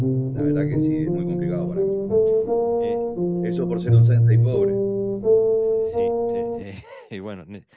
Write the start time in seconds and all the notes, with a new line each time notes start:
0.00 C3
0.36 D3
0.72 D#3
1.05 F3
1.74 G3
2.10 A3
2.46 A#3
3.16 F3
3.87 A#2
4.52 G3
5.23 A3
5.92 A#3